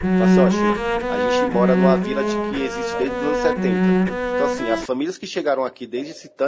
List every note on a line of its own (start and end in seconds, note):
0.02 0.51 F#3
0.51 0.75 G#3
0.75 1.00 A#3
1.00 1.51 B3
1.52 2.02 F#3
2.02 2.53 G#3
2.57 3.06 A#3
3.06 3.56 B3
3.56 4.07 F#3
4.08 4.57 B3
4.57 4.83 E4